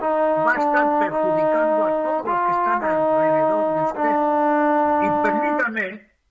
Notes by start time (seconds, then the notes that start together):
0.00 D#4
0.55 D4
1.10 D#4
2.26 F4
2.81 D#4
3.95 D4